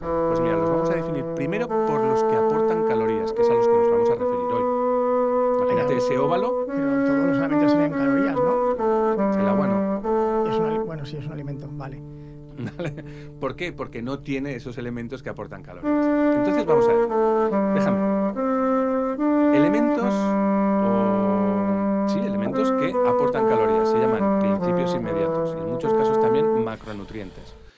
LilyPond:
\new Staff \with { instrumentName = "bassoon" } { \time 4/4 \tempo 4 = 72 e2 a2 | ais4 b2. | cis'4 d'8 cis'8 b8 a8 g4 | a4 d2.~ |
d2. d'4 | ais8 a8 g4 c'4 d'4 | g2. c'8 b8 | a4 g8 f8 e4 a4 | }